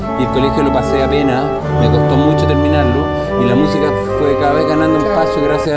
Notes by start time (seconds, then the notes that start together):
0.00 A3 C#4 A4 E5
0.81 G4
1.61 D3 D4 F#4 D5
3.24 G3 G4 B4
4.06 C4 C5 D#5
4.87 G#4